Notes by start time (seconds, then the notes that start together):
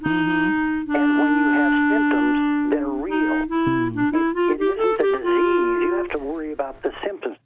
0.00 D#4
0.86 D4
3.07 D#4
3.47 E4
3.93 D4
4.11 E4
4.33 F4
4.58 G4
4.76 A4
4.99 G4
5.22 F4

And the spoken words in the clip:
Mm-hmm. And when you have symptoms that are real, mm. it, it isn't a disease. You have to worry about the symptoms.